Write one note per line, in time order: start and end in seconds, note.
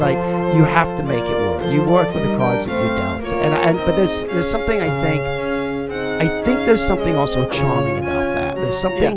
0.00 1.06 F3
0.00 2.12 F4
0.00 1.09 A4
0.00 1.05 C5
1.05 1.60 A#3
1.05 1.60 A#4
1.05 1.59 D5
1.60 2.12 F3
1.60 2.13 A4
1.60 1.87 C5
1.88 2.11 D5
2.11 2.65 G3
2.11 2.67 A#4
2.11 2.37 D#5
2.17 2.40 D#4
2.39 2.66 D4
2.39 2.65 G5
2.66 3.19 A3
2.66 3.20 C4
2.66 3.19 C5
2.66 3.20 F5
3.19 3.73 A#3
3.19 3.73 F4
3.19 3.99 A#4
3.19 3.73 C#5
3.73 4.27 C4
3.73 4.27 D#4
3.73 4.27 D#5
4.00 8.02 G#4
4.27 4.81 C#4
4.27 5.90 C#4
4.27 5.89 F5
4.84 5.36 C#3
5.36 5.88 C#4
5.88 6.41 C4
5.88 6.70 D#4
5.88 6.43 F#5
6.41 6.95 C#4
6.41 6.97 F5
6.70 7.23 C#4
6.97 7.50 G#3
6.97 7.51 D#5
7.23 7.50 C4
7.50 8.04 C#3
7.50 8.53 F4
7.50 8.01 C#5
8.01 8.55 C#4
8.01 9.10 C#5
8.01 8.55 G#5
8.53 9.09 F#3
8.53 8.80 F#4
8.53 9.09 A#5
8.87 9.10 F4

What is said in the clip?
like you have to make it work. You work with the cards that you're dealt, and and but there's there's something I think. I think there's something also charming about that. There's something Yeah.